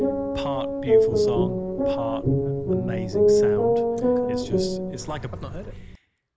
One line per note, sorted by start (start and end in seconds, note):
0.00 0.87 C#4
0.87 1.10 A3
1.12 1.34 G#3
1.36 1.77 F#3
1.77 2.22 C#4
2.25 2.67 C#3
2.67 3.11 F#3
3.13 3.58 G#3
3.58 4.01 A#3
4.01 4.46 B3
4.51 4.96 F#3